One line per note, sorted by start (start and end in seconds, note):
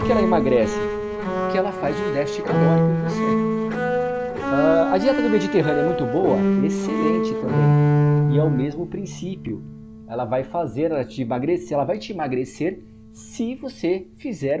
0.00 0.61 A3
0.61 1.23 G#3
1.23 1.86 F#3
1.86 2.48 G#3
2.50 3.10 E3
3.10 3.72 A3
3.73 4.36 B3
4.39 4.99 C#4
4.99 5.61 D4
5.61 6.23 B3
6.27 6.87 G3
6.87 7.49 A3
7.50 8.72 D3
8.72 14.50 A3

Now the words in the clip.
que ela emagrece? Porque ela faz um déficit calórico em você. Uh, a dieta do Mediterrâneo é muito boa? Excelente também. E é o mesmo princípio. Ela vai fazer ela te emagrecer, ela vai te emagrecer se você fizer